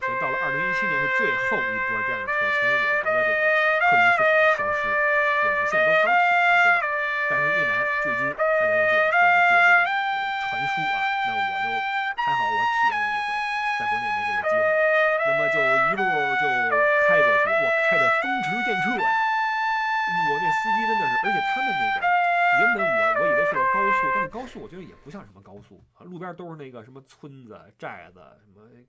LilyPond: \new Staff \with { instrumentName = "trumpet" } { \time 4/4 \tempo 4 = 79 c''2. d''4 | dis''4 f''8 dis''8 d''4. dis''8 | f''4 d''2 dis''4 | f''4 g''2. |
ais''4 gis''2 dis''4 | e''4 fis''4 d''4 e''4 | fis''4 a''2. | g''4 f''4 e''8 d''8 c''4 | }